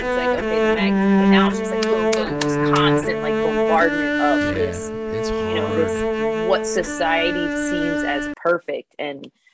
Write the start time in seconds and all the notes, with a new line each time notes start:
0.00 B3
0.40 A3
0.78 G3
1.51 A3
2.29 D3
3.03 A3
3.78 D4
4.56 A3
6.85 D4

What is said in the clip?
it's like okay, the magazine, but now it's just like boom, boom, just constant like bombardment of yeah this, it's hard you know, this what society seems as perfect and.